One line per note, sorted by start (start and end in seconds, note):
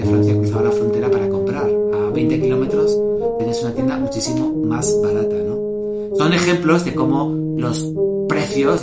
0.00 0.53 G#2
0.53 1.04 G#3
1.04 1.57 G3
1.58 2.11 G#3
2.12 2.39 D#3
2.39 2.66 G3
2.67 3.20 G#3
3.20 3.73 A#3
3.76 4.00 C4
4.00 4.25 C#4
4.25 4.51 D#4
4.51 4.78 D#3
4.81 6.10 G#3
6.10 6.36 G3
6.36 6.89 F3
6.91 7.95 D#3
7.95 8.48 G3
8.50 8.76 G#3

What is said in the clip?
de Francia cruzaba la frontera para comprar. A 20 kilómetros tenías una tienda muchísimo más barata, ¿no? Son ejemplos de cómo los precios,